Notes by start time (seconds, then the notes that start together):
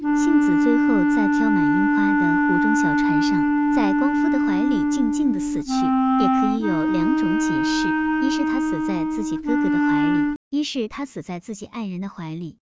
0.00 D4
5.65 C4
6.58 D#4
9.43 D4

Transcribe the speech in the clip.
杏子最后在飘满樱花的湖中小船上，在光夫的怀里静静的死去。也可以有两种解释：一是他死在自己哥哥的怀里，一是他死在自己爱人的怀里。